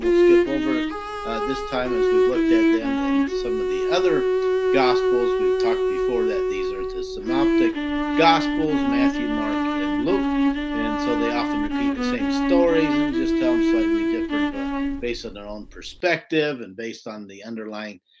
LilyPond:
\new Staff \with { instrumentName = "viola" } { \time 4/4 \tempo 4 = 128 f'4 dis'4 gis'2 | fis'4 e'4 cis'4 fis'4~ | fis'1~ | fis'2.~ fis'8 e'8~ |
e'8 d'2 cis'4 d'8~ | d'4. cis'4 d'4.~ | d'4 cis'8 b8 cis'4 d'4 | e'2~ e'8 d'8 cis'4 | }